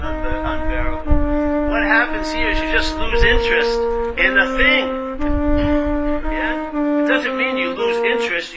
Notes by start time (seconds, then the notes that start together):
0.02 D#4
1.04 D4
2.05 D#4
3.10 A#3
4.15 C4
5.18 D4
6.22 D#4
6.72 D4
7.24 C4
7.77 A#3